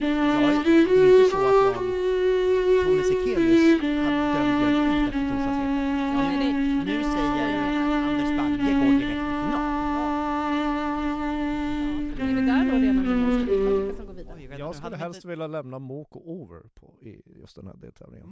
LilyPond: \new Staff \with { instrumentName = "viola" } { \time 4/4 \tempo 4 = 138 d'4. e'8 fis'4 g'4 | fis'2.~ fis'8. e'16~ | e'8. d'2. cis'16~ | cis'2.~ cis'8. d'16~ |
d'2.~ d'8. cis'16~ | cis'8. d'2.~ d'16~ | d'1 | c'2 b4 g4 | }